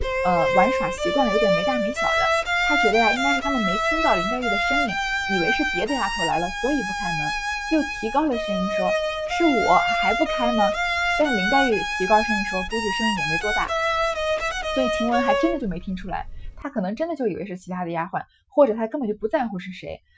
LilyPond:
\new Staff \with { instrumentName = "violin" } { \time 4/4 \tempo 4 = 123 c''2 d''2 | e''4 f''4 g''8 f''8 e''4~ | e''4 f''4 g''2 | ais''4 gis''2.~ |
gis''4 dis''2 f''4~ | f''4 dis''4 f''4 fis''4 | gis''2 ais''4 gis''8 fis''8 | e''4 dis''8 e''16 fis''16 dis''4 cis''4 | }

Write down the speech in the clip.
呃玩耍习惯了，有点没大没小的。她觉得呀，应该是他们没听到林黛玉的声音，以为是别的丫头来了，所以不开门。又提高了声音说：“是我还不开吗？”但是林黛玉提高声音说：“估计声音也没多大。”所以晴雯还真的就没听出来，她可能真的就以为是其他的丫鬟，或者她根本就不在乎是谁，